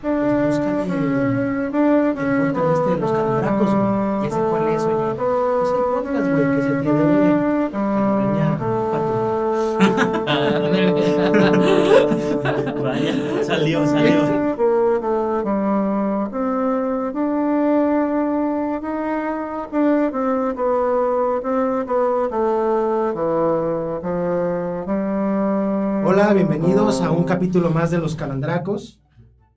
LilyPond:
\new Staff \with { instrumentName = "bassoon" } { \time 4/4 \tempo 4 = 70 d'4 cis'4 d'8 cis'8 b8 a8 | g4 a4 b4 cis'4 | d'4 g4 a2 | d1 |
d'4 ais8 a8 g4 c'4 | d'2 dis'4 d'8 c'8 | b4 c'8 b8 a4 e4 | f4 g2 c4 | }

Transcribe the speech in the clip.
Pues búscale el podcast este de los calandracos, güey. Ya sé cuál es, oye. Pues el podcast, güey, que se te adhere a la araña pato, güey. Vaya, salió, salió. Hola, bienvenidos a un capítulo más de Los Calandracos.